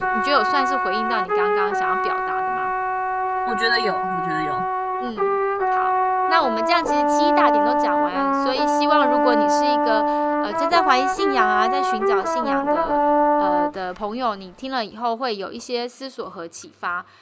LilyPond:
\new Staff \with { instrumentName = "trombone" } { \time 4/4 \tempo 4 = 140 fis'2. gis'4 | fis'1~ | fis'1 | g'4 fis'2 e'4 |
d'2. cis'4 | d'1~ | d'8 e'8 fis'4 g'8 fis'4. | g'8 e'8 cis'8 d'16 e'16 d'2 | }